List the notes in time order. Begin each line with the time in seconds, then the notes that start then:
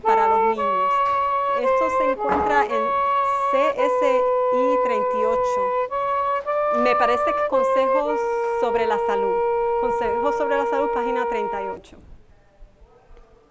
0.03 A4
0.55 C#5
1.62 C5
2.15 G#4
2.67 C#5
3.75 B4
5.88 C#5
6.44 D5
7.50 C5
8.04 A#4